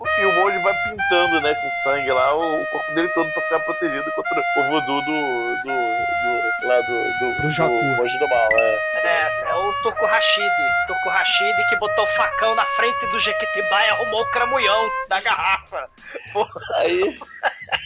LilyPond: \new Staff \with { instrumentName = "trumpet" } { \time 4/4 \tempo 4 = 127 dis''4 f''4 g''4 f''4~ | f''4 dis''2.~ | dis''4 f''4 fis''2 | f''2 fis''2 |
f''4 fis''4 dis''2 | cis''4 dis''4 f''4 fis''4 | f''4 dis''4 cis''2 | dis''2 cis''4 c''4 | }